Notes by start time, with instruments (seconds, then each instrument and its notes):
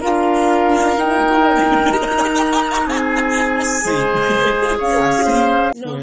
0.00 bassoon D4, clarinet F4, oboe A#4, flute F5
0.96 bassoon D#4, clarinet D#4, flute G5
1.91 flute A#5
2.86 bassoon C4, oboe G#4, flute G#5
3.81 bassoon G#3, clarinet G#4, oboe C5
4.78 bassoon C#4, oboe C#5, flute F5
5.24 oboe C5